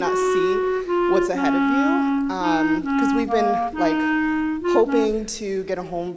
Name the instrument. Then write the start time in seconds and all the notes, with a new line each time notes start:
clarinet
0.00 F#4
0.84 F4
1.33 C#4
2.39 D#4
2.81 C#4
3.25 A#3
3.72 D#4
4.61 F4
4.84 C#4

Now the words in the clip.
not see what's ahead of you. Because we've been like hoping to get a home